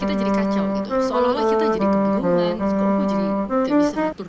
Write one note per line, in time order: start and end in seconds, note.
0.00 0.88 G3
0.88 1.11 C4
1.11 1.33 B3
1.35 1.77 A3
1.77 2.21 G3
2.21 2.54 F3
2.58 3.48 G3
3.48 3.68 C4
3.68 3.90 D4
3.95 4.13 D#4